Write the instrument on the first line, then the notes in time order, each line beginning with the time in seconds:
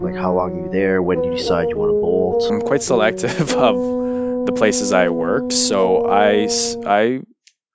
tuba
0.00 F#3
1.13 B3
1.45 A#3
1.74 G#3
2.29 A#3
2.87 F#3
3.47 B3
5.77 A#3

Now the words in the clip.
Like how long are you there? When do you decide you want to bolt? I'm quite selective of the places I worked, so I I